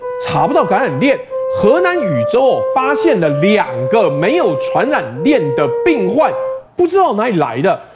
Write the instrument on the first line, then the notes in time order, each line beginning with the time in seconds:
horn
0.00 B4
1.29 C5
1.93 D5
2.36 C5
2.79 A4
3.21 D5
3.65 C5
5.15 A#4
6.18 C5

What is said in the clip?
查不到感染链。河南禹州发现了两个没有传染链的病患，不知道哪里来的。